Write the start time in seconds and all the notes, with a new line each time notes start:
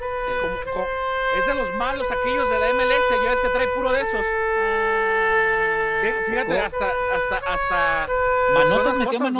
0.00 B4
0.65 C5
2.00 B4
3.99 A4
6.72 B4
7.41 C#5
8.07 B4